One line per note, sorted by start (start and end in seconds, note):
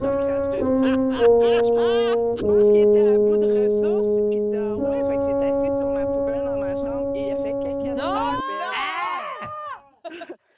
0.00 0.59 C#4
0.59 1.17 C4
1.17 2.37 A#3
2.41 4.77 G#3
4.77 8.37 C#4